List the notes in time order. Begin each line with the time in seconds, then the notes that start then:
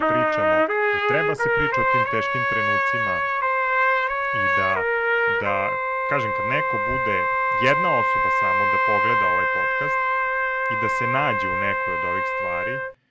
0.00 D#4
0.68 G#4
1.38 A#4
1.71 C5
2.05 C#5
3.41 C5
4.08 C#5
4.75 A#4
5.44 C5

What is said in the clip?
pričamo, da treba se priča o tim teškim trenucima i da, da kažem, kad neko bude jedna osoba samo da pogleda ovaj podcast i da se nađe u nekoj od ovih stvari